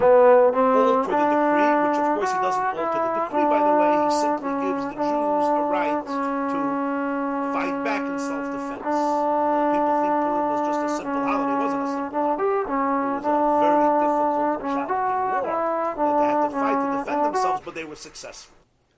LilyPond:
\new Staff \with { instrumentName = "trombone" } { \time 4/4 \tempo 4 = 109 b4 c'4 d'2 | fis'4 e'4 d'2 | cis'4 d'2 cis'4~ | cis'1 |
d'1 | cis'2 d'8 g'8 cis'4 | d'2~ d'8 cis'8 fis'4 | e'4 d'4 cis'4 d'8 fis'8 | }